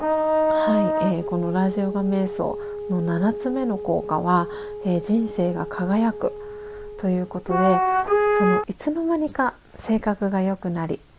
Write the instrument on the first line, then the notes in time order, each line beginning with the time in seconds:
trombone
0.00 D#4
1.13 G#4
7.48 F#4
8.07 G#4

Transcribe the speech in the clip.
はい、えー、このラジオが瞑想 の7つ目の効果は、え人生が輝くということでそのいつの間にか性格が良くなりっ